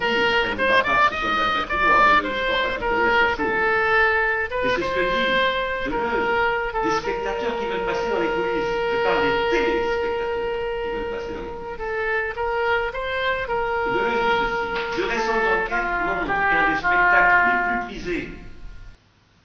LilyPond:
\new Staff \with { instrumentName = "oboe" } { \time 4/4 \tempo 4 = 107 ais'4 c''8 d''8 dis''4 d''4 | c''4 ais'4 a'2 | b'8 c''2 ais'4. | a'8 ais'2.~ ais'8~ |
ais'1~ | ais'4 a'4 ais'4 c''4 | ais'2. a'4 | f'4 g'4 f'2 | }